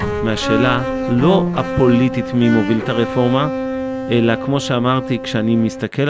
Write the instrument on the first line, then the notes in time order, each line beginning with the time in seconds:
double bass
0.00 G#3
0.40 C#4
0.78 C4
1.19 F3
1.59 C4
2.41 D4
2.81 C4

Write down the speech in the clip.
מהשאלה לא הפוליטית מי מוביל את הרפורמה, אלא כמו שאמרתי, כשאני מסתכל